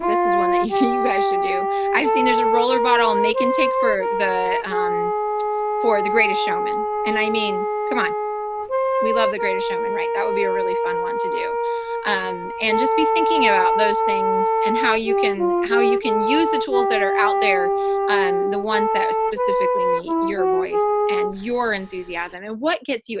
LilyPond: \new Staff \with { instrumentName = "saxophone" } { \time 4/4 \tempo 4 = 90 f'4 g'2 a'4 | ais'4 c''4 ais'4 gis'4~ | gis'1~ | gis'4 c''4 ais'2~ |
ais'2. a'4~ | a'2~ a'8 g'8 f'8 g'8 | a'4 g'2. | a'4 b'4 e'8 fis'8 gis'4 | }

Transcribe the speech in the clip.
This is one that you, you guys should do. I've seen there's a roller bottle make and take for the um for the greatest showman. And i mean come on. We love the greatest showman right? That would be a really fun one to do. Um, and just be thinking about those things and how you can how you can use the tools that are out there um, the ones that specifically meet your voice and your enthusiasm and what gets you